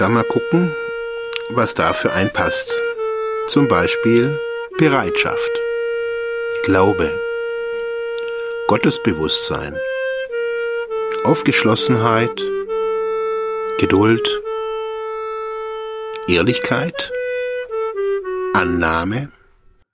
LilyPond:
\new Staff \with { instrumentName = "clarinet" } { \time 4/4 \tempo 4 = 102 ais'2. dis''8 d''8 | c''8 ais'8 a'4 ais'2 | fis'8 gis'8 ais'2.~ | ais'1~ |
ais'8 c''4 ais'4 a'4 ais'8 | a'4 g'8 a'2~ a'8 | gis'8 a'2.~ a'8 | b'8. cis''16 b'4 a'8 g'8 fis'4 | }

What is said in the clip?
da mal gucken, was dafür einpasst. Zum Beispiel Bereitschaft, Glaube, Gottesbewusstsein, Aufgeschlossenheit, Geduld, Ehrlichkeit, Annahme,